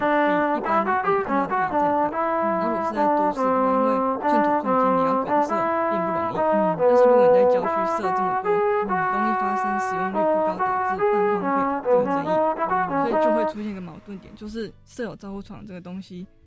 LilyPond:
\new Staff \with { instrumentName = "trombone" } { \time 4/4 \tempo 4 = 142 d'4. e'8 fis'8 g'8 cis'8 fis'8 | d'4 e'2 d'4 | c'2 d'4 c'4~ | c'8 d'8 e'2 dis'4 |
b2 e'4 fis'4 | gis'4 fis'2. | dis'4 fis'4 gis'4 cis'4 | b8 cis'8 dis'8. e'16 fis'8 cis'8 dis'4 | }